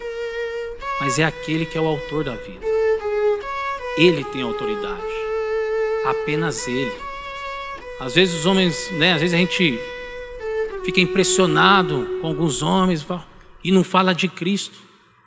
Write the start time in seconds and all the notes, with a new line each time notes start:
0.00 A#4
0.81 C#5
1.17 B4
2.62 A4
3.00 G#4
3.42 C#5
3.79 B4
4.21 G#4
4.98 A4
6.58 B4
6.99 C#5
7.81 B4
10.40 A4
10.71 G4
10.78 F#4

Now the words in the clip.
Mas é aquele que é o autor da vida. Ele tem autoridade. Apenas ele. Às vezes os homens, né, às vezes a gente fica impressionado com alguns homens e não fala de Cristo.